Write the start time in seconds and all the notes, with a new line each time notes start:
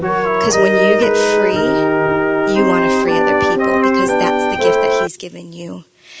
0.00 F#3 F#4 A#4 C#5
0.24 E4
0.51 G3 D#4 D#5
1.01 G#3 B4
1.28 G#4
1.52 D#3 G4 A#4
2.06 D#4
2.55 C4 C5
3.05 B3 D4 D5
3.54 C4 D#5
3.82 C5
4.05 B3 D4 G5
4.56 A3 E4 C5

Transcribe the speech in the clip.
Because when you get free, you want to free other people because that's the gift that He's given you.